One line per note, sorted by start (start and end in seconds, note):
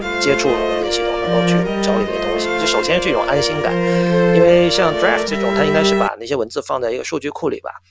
0.00 0.83 A3
0.00 1.62 F4
0.00 0.84 C5
0.00 0.41 F5
0.45 0.83 D#5
0.83 1.23 A#3
0.83 2.06 A#4
0.83 1.64 D5
1.26 1.66 F3
1.64 2.06 G3
1.64 2.05 G4
1.64 2.44 D#5
2.05 2.84 A3
2.05 5.29 F4
2.05 3.26 C5
2.44 2.84 F5
2.84 3.65 A#3
2.84 3.68 D5
3.26 4.07 A#4
3.65 4.46 F3
3.65 4.47 C5
4.09 4.48 A4
4.47 4.89 A#3
4.47 6.08 A#4
4.47 5.28 D5
4.89 5.27 A3
5.27 6.08 G3
5.27 6.08 G4
5.27 6.08 E5